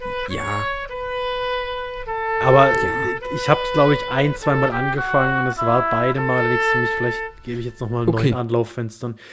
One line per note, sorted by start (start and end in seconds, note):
0.00 0.29 B4
0.29 0.88 C#5
0.89 2.06 B4
2.06 3.21 A4
3.21 4.39 B4
4.41 4.71 A4
4.71 4.96 G4
4.96 5.55 F#4
5.56 6.15 E4
6.16 7.33 A4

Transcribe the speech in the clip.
Ja, Aber Ja. ich habe es, glaube ich, ein, zweimal angefangen und es war beide Male nichts für mich. Vielleicht gebe ich jetzt noch mal einen Okay. neuen Anlauffenstern.